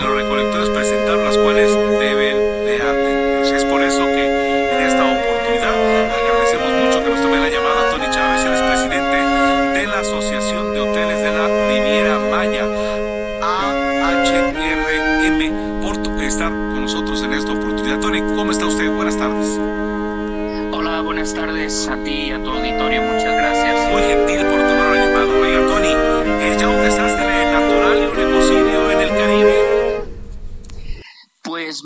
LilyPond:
<<
  \new Staff \with { instrumentName = "violin" } { \time 4/4 \tempo 4 = 64 dis''2. f''4~ | f''1 | fis''8 gis''8 fis''8 f''4 dis''4.~ | dis''2~ dis''8 f''4 g''8~ |
g''8 gis''2.~ gis''8~ | gis''1 | f''2 g''4 dis''4 | f''2 dis''2 | }
  \new Staff \with { instrumentName = "violin" } { \time 4/4 c''2. cis''4~ | cis''2 dis''8 cis''8 dis''8 ais'8 | cis''8 dis''4 cis''4 c''4.~ | c''2~ c''8 cis''8 c''8 ais'8~ |
ais'8 c''2.~ c''8~ | c''1~ | c''4 ais'8 gis'8 g'2 | c''4 ais'8 gis'8 g'4 c''4 | }
  \new Staff \with { instrumentName = "viola" } { \time 4/4 gis'1~ | gis'4. ais'8 c''8 ais'4.~ | ais'8 gis'2.~ gis'8~ | gis'2.~ gis'8 dis'8~ |
dis'1~ | dis'1~ | dis'4 d'2 dis'4~ | dis'4 d'4 dis'4 gis'4 | }
  \new Staff \with { instrumentName = "cello" } { \time 4/4 gis2. cis'4~ | cis'4 c'8 ais8 a8 ais8 c'8 cis'8 | ais8 c'4 cis'4 gis4.~ | gis2~ gis8 cis'4 dis'8~ |
dis'8 gis2.~ gis8~ | gis1 | a4 ais4 b4 c'8 ais8 | gis4 ais4 c'8 ais8 gis8 ais8 | }
>>